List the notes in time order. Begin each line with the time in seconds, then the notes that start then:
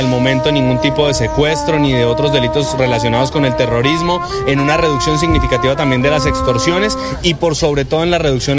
0.00 D#4
1.44 D4
1.90 D#4
2.83 D4
3.33 D#4
3.82 F4
4.29 G4
4.55 F4
5.74 E4
5.99 C4